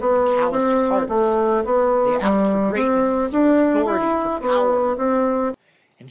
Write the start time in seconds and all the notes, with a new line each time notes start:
0.00 B3
0.51 C4
1.08 A3
1.64 B3
2.21 G3
2.74 C4
3.31 D4
3.85 E4
4.41 B3
4.97 C4